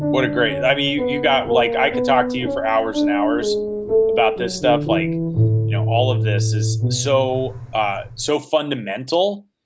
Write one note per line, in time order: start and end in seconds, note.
0.00 0.48 D4
0.48 0.96 C#4
0.97 1.46 B3
1.47 1.92 A#3
1.92 2.41 B3
2.44 2.93 C#4
2.93 3.39 D4
3.39 3.88 G#3
3.88 4.36 A3
4.36 4.61 F#3
4.61 4.85 D3
4.85 5.34 E3
5.35 6.81 A2
6.81 7.30 B2